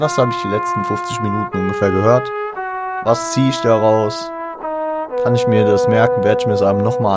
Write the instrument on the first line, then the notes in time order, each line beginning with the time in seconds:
trombone
0.01 F4
1.51 G#4
2.55 F#4
3.05 E4
4.61 D#4
5.09 B3